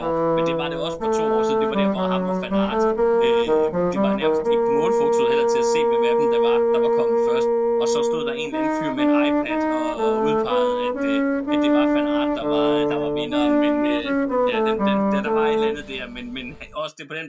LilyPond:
\new Staff \with { instrumentName = "bassoon" } { \time 4/4 \tempo 4 = 122 e2 a4. g8 | fis4 g8 a8 ais4 dis8 f8 | g8 dis8 ais2.~ | ais1~ |
ais4~ ais16 dis'4 d'4 dis'8.~ | dis'16 a4 b4 cis'4 d'8.~ | d'4~ d'16 d4.~ d16 d'4~ | d'8 cis'8 b8 a8 g4 a4 | }